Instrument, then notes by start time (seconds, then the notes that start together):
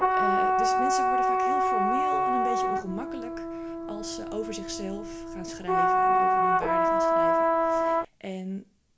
trombone
0.00 F#4
2.83 E4
5.67 F#4
6.63 E4